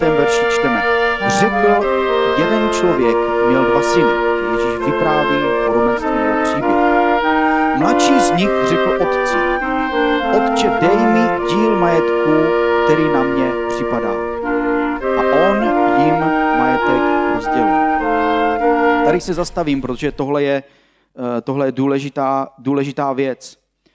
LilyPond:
<<
  \new Staff \with { instrumentName = "flute" } { \time 4/4 \tempo 4 = 100 f''2 g''8 f''8 dis''4~ | dis''4 d''2. | c''4 d''4 dis''4 f''4 | g''4 f''4 dis''4 g''4~ |
g''4 f''2 d''4~ | d''1 | ais'4 dis''4 f''4 g''4 | gis''4 g''4 f''2 | }
  \new Staff \with { instrumentName = "oboe" } { \time 4/4 d''2. c''4~ | c''4 ais'2. | c''4. ais'8 a'4 ais'4~ | ais'4 b'4 c''4 d''4 |
c''4. ais'8 a'4 ais'4~ | ais'1 | f'4 c''4~ c''16 ais'4.~ ais'16~ | ais'2 c''4 ais'4 | }
  \new Staff \with { instrumentName = "clarinet" } { \time 4/4 ais'2~ ais'8 gis'8 g'4 | f'1~ | f'2 dis'4 f'4 | dis'4 f'4 g'4. f'8 |
dis'8 d'8 c'4 f'2~ | f'1 | d'4 g'4 f'4 dis'4 | f'4 dis'2 d'4 | }
  \new Staff \with { instrumentName = "bassoon" } { \time 4/4 ais2 g4 c'8 ais8 | a4 ais2. | a4 ais4 c'4 d'4 | dis'4 d'4 c'4 b4 |
c'8 ais8 a4 g8 f8 ais4~ | ais1~ | ais4 c'4 d'4 dis'4 | d'4 dis'4 a4 ais4 | }
>>